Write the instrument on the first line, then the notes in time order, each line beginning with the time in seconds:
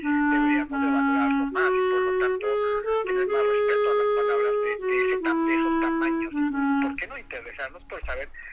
clarinet
0.00 D4
0.68 C#4
1.51 F#4
2.39 G#4
2.83 A4
3.04 F#4
3.26 G#4
4.78 F#4
5.20 E4
6.30 D4
6.49 C#4